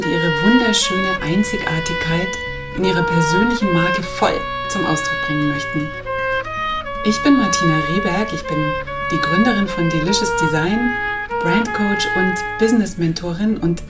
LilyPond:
\new Staff \with { instrumentName = "oboe" } { \time 4/4 \tempo 4 = 149 ais'2 cis''4 b'4~ | b'2. ais'4~ | ais'4 c''4 cis''2~ | cis''2. c''4 |
dis''4 cis''2.~ | cis''4 c''4 cis''2 | c''4 ais'4. gis'4. | ais'4 gis'2. | }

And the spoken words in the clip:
die ihre wunderschöne Einzigartigkeit in ihrer persönlichen Marke voll zum Ausdruck bringen möchten. Ich bin Martina Rehberg, ich bin die Gründerin von Delicious Design, Brand Coach und Business Mentorin und